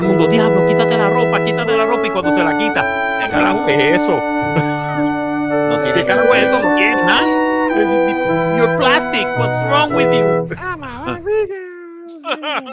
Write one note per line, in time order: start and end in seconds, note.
0.00 1.63 E3
0.00 1.65 B3
0.00 1.64 G#4
0.00 2.21 E5
1.63 2.18 A3
1.63 2.22 C#4
1.63 5.47 A4
2.22 2.72 D4
2.22 2.74 D4
2.22 2.75 F#5
2.72 3.27 C#4
2.72 3.29 E4
2.72 3.29 G5
3.29 5.50 D4
3.29 4.42 D4
3.29 6.05 F#5
4.42 4.94 D3
4.94 5.77 D4
5.47 6.05 A4
5.47 6.85 D5
5.78 6.05 C#4
6.05 6.33 B3
6.05 6.61 B4
6.05 6.62 G5
6.33 6.60 C4
6.60 7.15 D4
6.60 7.70 F#4
6.60 7.14 A5
6.89 7.14 C5
7.14 7.69 D#4
7.14 9.60 B4
7.14 7.69 A#5
7.69 8.25 B3
7.69 8.24 E4
7.69 8.79 G5
8.25 8.80 E3
8.25 9.34 E4
8.80 9.35 B3
8.80 9.89 F#5
9.34 9.90 B2
9.34 9.89 D#4
9.60 9.88 A4
9.89 10.46 E3
9.89 10.46 B3
9.89 10.47 G#4
9.89 10.44 E5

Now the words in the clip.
el mundo, diablo, quítate la ropa, quítate la ropa. Y cuando se la quita, En carajo. ¿qué es eso? No tiene ¿Qué ni carajo es eso? No tiene nada. Eh, You're plastic. What's wrong with you?